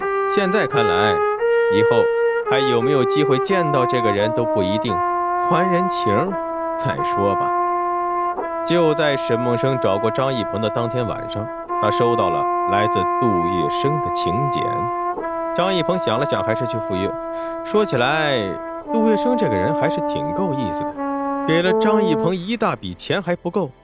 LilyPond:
\new Staff \with { instrumentName = "trombone" } { \time 4/4 \tempo 4 = 86 g'4 gis'4 ais'4. gis'8 | g'4 f'4 dis'4 f'4~ | f'4 e'4 f'2 | e'1~ |
e'8. f'2.~ f'16~ | f'4.~ f'16 e'2~ e'16~ | e'2. d'4~ | d'2 cis'4 a4 | }